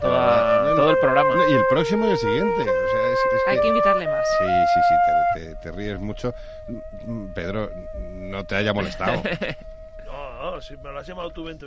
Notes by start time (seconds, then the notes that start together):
0.00 D5
0.87 C5
1.75 A#4
2.65 C5
3.55 D5
4.03 D#5
4.45 F5
5.34 D#5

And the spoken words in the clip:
Toda- verdad. No, no, todo el programa. no, y el próximo y el siguiente. O sea, es, es Hay que invitarle más. Sí, sí, sí, te, te- te ríes mucho. Mm, Pedro, no te haya molestado. No, no, si me lo has llamado tú 20